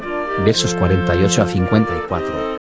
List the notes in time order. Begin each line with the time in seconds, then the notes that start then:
0.00 A#3 D4 F4 D5
0.26 D#4 G4
0.52 F3 F4 A4 C5
1.57 A#3 A#4 D5
1.85 A4
2.08 C4 D#4 G4 D#5
2.33 A4